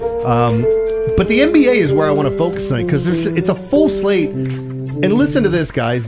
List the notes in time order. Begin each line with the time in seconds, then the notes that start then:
0.00 A#3
0.60 A3
1.23 G#3
1.86 G3
2.77 F3
3.08 E3
3.39 F#3
3.74 G3
4.33 C3
4.93 D3